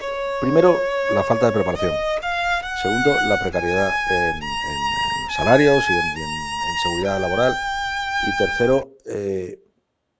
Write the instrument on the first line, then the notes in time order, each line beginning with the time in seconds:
violin
0.00 C#5
1.75 D#5
2.22 F5
2.62 F#5
3.53 G#5
4.40 A#5
5.29 G#5
6.15 A#5
7.04 G5